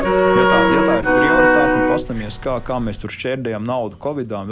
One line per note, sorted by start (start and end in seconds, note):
0.00 1.02 F#3
0.00 0.51 F#4
0.00 1.02 A#4
0.00 0.98 C#5
0.51 1.00 E4
1.02 2.03 B2
1.02 2.00 D#4
1.02 2.01 F#4
1.02 2.02 B4